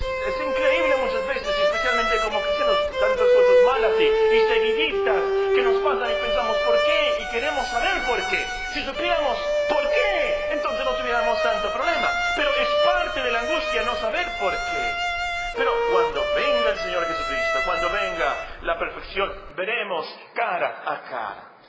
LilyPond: \new Staff \with { instrumentName = "violin" } { \time 4/4 \tempo 4 = 104 c''2~ c''8 d''8 e''4 | d''4 c''8 b'4 a'4.~ | a'8 g'2 d''4.~ | d''8 fis''2. d''8~ |
d''2~ d''8 dis''4.~ | dis''8 f''4 d''4 dis''4.~ | dis''8 f''2~ f''8 ais'4 | d''4 e''2. | }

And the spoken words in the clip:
es, increíble muchas veces, especialmente como cristianos, tantas cosas malas y, y, seguiditas que nos pasan y pensamos por qué y queremos saber por qué. Si supiéramos por qué, entonces no tuviéramos tanto problema. Pero es parte de la angustia no saber por qué. Pero cuando venga el Señor Jesucristo, cuando venga la perfección, veremos cara a cara.